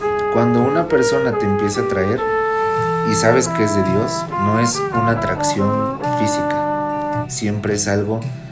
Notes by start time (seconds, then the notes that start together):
0.00 G#4
0.89 A#4
1.32 G#4
1.74 G4
2.17 A4
3.45 E4
4.30 F4
4.74 G4
4.92 F4
5.15 E4
5.37 D4
5.56 C4
6.01 D4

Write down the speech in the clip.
Cuando una persona te empieza a traer y sabes que es de Dios, no es una atracción física, siempre es algo